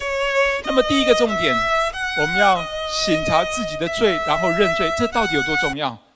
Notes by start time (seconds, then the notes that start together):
0.00 C#5
0.64 D#5
1.28 E5
1.93 F#5
2.55 D#5
3.85 E5
5.12 F#5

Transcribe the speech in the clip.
那么第一个重点，我们要审查自己的罪，然后认罪，这到底有多重要？